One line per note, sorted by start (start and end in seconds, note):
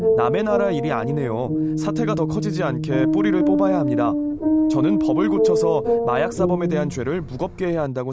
0.00 0.49 A3
0.49 1.45 A#3
1.45 2.91 D#3
2.91 3.38 D#4
3.38 4.36 D4
4.41 5.35 D#4
5.35 5.84 A3
5.84 6.33 A#3
6.37 6.86 F3